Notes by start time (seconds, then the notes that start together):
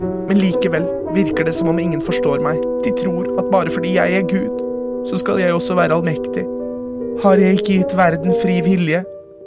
0.00 F#3
0.52 B3
0.76 C#4
1.05 D#4
1.32 B3
1.54 E4
2.07 B3
7.22 G#3
7.75 C#4
8.25 A#3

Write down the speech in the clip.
men likevel virker det som om ingen forstår meg. De tror at bare fordi jeg er Gud, så skal jeg også være allmektig. Har jeg ikke gitt verden fri vilje?